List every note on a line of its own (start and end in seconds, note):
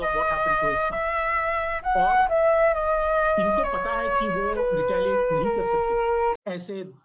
0.01 0.91 D#5
0.91 1.82 E5
1.82 2.28 F#5
2.29 2.74 E5
2.74 3.63 D#5
3.63 4.54 C#5
4.55 5.43 B4
5.43 6.34 A#4